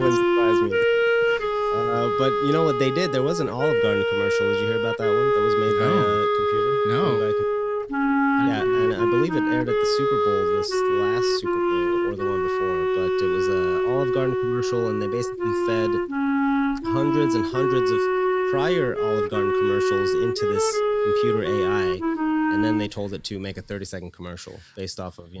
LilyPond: \new Staff \with { instrumentName = "clarinet" } { \time 4/4 \tempo 4 = 84 f'4 ais'4 gis'2~ | gis'4 ais'2 gis'4~ | gis'2. cis'4 | fis'8 f'8 dis'8 gis'4. fis'4 |
f'4 fis'2.~ | fis'4. f'4 cis'4 e'8~ | e'8 fis'2 gis'8 fis'4~ | fis'8 gis'16 a'16 gis'4 fis'8. e'16 dis'4 | }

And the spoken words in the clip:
wouldn't surprise me. Uh, but you know what they did? There was an Olive Garden commercial. Did you hear about that one? That was made by a computer. No. By a com- I didn't yeah, and I believe it aired at the Super Bowl this last Super Bowl or the one before. But it was a Olive Garden commercial, and they basically fed hundreds and hundreds of prior Olive Garden commercials into this computer AI, and then they told it to make a thirty second commercial based off of you